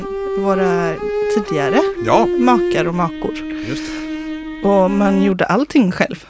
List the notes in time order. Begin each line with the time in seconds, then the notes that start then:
0.00 G4
0.97 G#4
1.46 G4
1.94 F4
2.93 D#4
4.84 C#4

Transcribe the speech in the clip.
våra tidigare Ja, makar och makor. Och man gjorde allting själv.